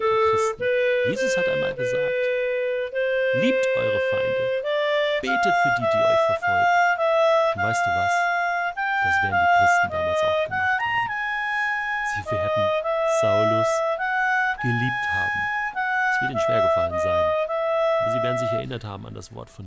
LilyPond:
\new Staff \with { instrumentName = "clarinet" } { \time 4/4 \tempo 4 = 103 a'4 b'4 c''4 b'4~ | b'4 c''2. | d''4 f''4 e''4 f''4 | e''4 f''2 g''4 |
f''4 dis''4 fis''8 ais''8 gis''4~ | gis''4 dis''4 e''2 | fis''4 gis''2 fis''4 | e''4 dis''4 e''2 | }